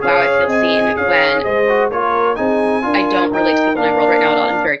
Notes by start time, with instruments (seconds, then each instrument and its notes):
0.00 tuba C#4, trombone G#4, horn C#5, trumpet F5
0.46 tuba C4, horn D#5, trumpet G#5
0.96 tuba C#4, horn C#5, trumpet F5
1.43 tuba G#3, horn C5, trumpet D#5
1.68 trombone F#4
1.90 tuba A#3, trombone F4, horn A#4, trumpet C#5
2.35 tuba C4, trombone D#4, horn G#4, trumpet G#5
2.82 tuba D4, trombone F4, horn A#4
3.31 tuba D#4, trombone D#4, trumpet G5
3.76 tuba A#3, trombone D4, trumpet F5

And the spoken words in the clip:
wow, I feel seen when I don't relate to people in my world right now at all. I'm very,